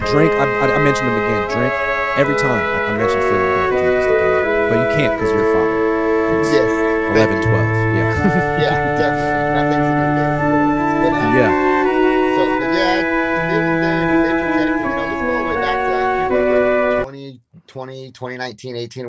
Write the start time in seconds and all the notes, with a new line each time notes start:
0.00 G#3 G#4 C5 D#5
1.46 C#4 C#5 E5
2.21 G#3 B4
2.96 A#3 F#4 C#5
3.70 B3 B4 D#5
4.05 A3
4.42 G#3 E4 E5
5.18 A3 A4 C#5
7.43 A2
8.14 D3 D4 F#5
10.37 D4 A5
10.77 E4
11.11 F#4 D5
11.48 C5
11.83 D#4 B4 A#5
12.58 E4 G#5
13.33 E3
14.09 E4
14.43 D#4
14.83 C#4 C#5
15.20 B3
15.52 A#3 F#4 F#5
16.29 B3 B4 D5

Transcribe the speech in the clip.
Drink. I, I, I mentioned them again. Drink every time I, I mentioned Philly. You got to drink. It's the game, but you can't because you're a father, and it's Yes. thank 11, 12. Yeah, Yeah, definitely got things to do today with the little ones. But um, yeah. So, but yeah, Philly there, they protect him. You know, let's go all the way back to, I can't remember, 2020, 2019, 18,